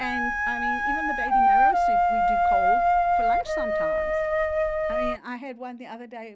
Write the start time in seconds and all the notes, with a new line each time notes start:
0.00 G#5
1.29 G5
1.72 F5
3.44 D#5